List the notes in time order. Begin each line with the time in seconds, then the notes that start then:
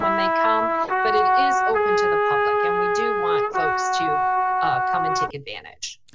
0.00 E4
0.89 F#4
1.74 G#4
3.53 F#4